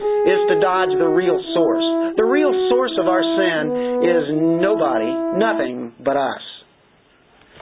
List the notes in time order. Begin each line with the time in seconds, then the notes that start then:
0.00 G#4
0.72 F#4
1.44 E4
2.13 F#4
2.86 E4
3.55 B3
4.30 E4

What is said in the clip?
is to dodge the real source. The real source of our sin is nobody, nothing but us.